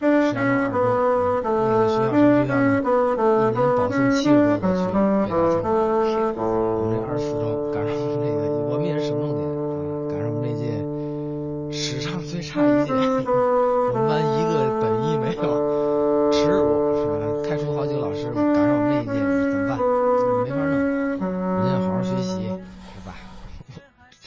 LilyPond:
\new Staff \with { instrumentName = "bassoon" } { \time 4/4 \tempo 4 = 85 d'8 cis'8 b4 a4 d'8 cis'8 | b8 a8 b8 cis'8 d'8 fis8 g8 e8 | a4 a,4 d2~ | d1~ |
d4.~ d16 d'8 c'8 b4 a16~ | a4.~ a16 d2~ d16~ | d2 d'4 cis'4 | b4 cis'4 fis2 | }